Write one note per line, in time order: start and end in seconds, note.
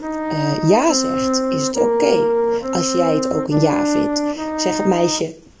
0.00 0.87 D#4
0.87 1.74 C4
1.74 2.60 A#3
2.61 3.48 C4
3.49 4.36 D4
4.36 5.21 D#4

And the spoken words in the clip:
uh, ja zegt, is het oké. Als jij het ook een ja vindt. Zeg het meisje,